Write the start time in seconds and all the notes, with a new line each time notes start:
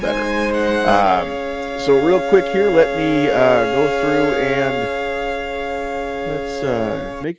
0.00 G#3 D#4 C5 G#5
0.53 F#5
1.03 C#4 G#4 C#5 F5